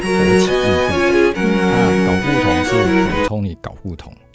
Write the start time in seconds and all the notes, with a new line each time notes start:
0.00 F#3 F#4 A#4 A#5
0.46 B3 D#5 G#5
0.90 C#4 F4 C#5
1.12 G#4
1.32 F#3 C#4 A#4 F#5
2.20 B3 D#4 B4
2.66 A#3 F#4 C#5
2.84 F#3 E4 A#4
3.10 G#3 D#4 B4